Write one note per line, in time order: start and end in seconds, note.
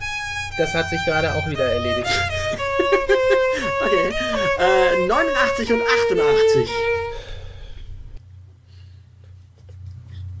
0.00 0.51 G#5
0.51 1.53 G5
1.55 2.04 D#5
2.04 2.29 F5
2.29 2.55 D#5
2.58 3.07 C#5
3.07 3.58 C5
3.60 4.10 C#5
4.10 4.34 D#5
4.34 4.58 C#5
4.58 5.09 C5
5.11 5.63 C#5
5.66 6.14 A#4
6.14 6.65 A4
6.66 7.18 A#4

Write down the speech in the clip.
das hat sich gerade auch wieder erledigt. Okay. Äh, 89 und 88.